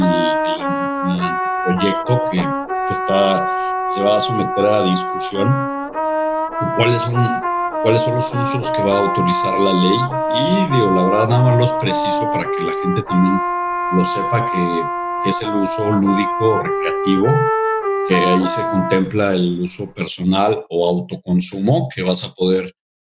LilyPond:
\new Staff \with { instrumentName = "trombone" } { \time 4/4 \tempo 4 = 101 dis'4 cis'4 fis'4 e'8 dis'8 | cis'8 fis'2.~ fis'8~ | fis'4 cis'4 dis'4 e'4 | fis'8 f'8 dis'4 cis'8 dis'8 f'4~ |
f'4 dis'4 f'4 dis'4 | d'4 g'4 f'2~ | f'2 e'4 f'4 | g'4 a'4 g'8 f'8 e'4 | }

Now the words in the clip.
el, anteproyecto que, está, se va a someter a discusión. ¿Cuáles son, ¿Cuáles son los usos que va a autorizar la ley? Y digo, la verdad, nada más los preciso para que la gente también lo sepa que, que es el uso lúdico recreativo, que ahí se contempla el uso personal o autoconsumo, que vas a poder